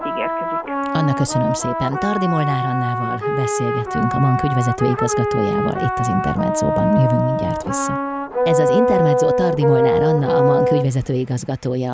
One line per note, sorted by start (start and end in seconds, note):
0.00 0.64 E4
0.65 1.28 C#4
1.28 1.60 D#4
1.60 1.91 E4
1.93 3.21 F#4
3.21 3.84 G#4
3.85 4.78 F#4
4.78 4.94 G#4
4.96 5.09 A4
5.09 5.72 G#4
5.74 6.37 F#4
6.37 7.65 D#4
7.66 8.30 C#4
8.33 9.58 B3
9.58 10.22 A#3
10.22 10.86 B3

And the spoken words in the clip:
ígérkezik. Anna köszönöm szépen. Tardi Molnár Annával beszélgetünk, a MANK ügyvezető igazgatójával itt az Intermedzóban. Jövünk mindjárt vissza. Ez az Intermezzo Tardi Molnár Anna, a MANK ügyvezető igazgatója,